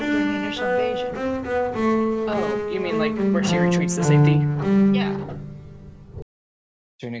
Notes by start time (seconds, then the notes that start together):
0.00 D4
0.56 B3
1.15 C4
1.44 B3
1.74 A3
2.33 G#3
2.90 A3
3.16 G3
3.46 F3
4.03 D3
4.62 G3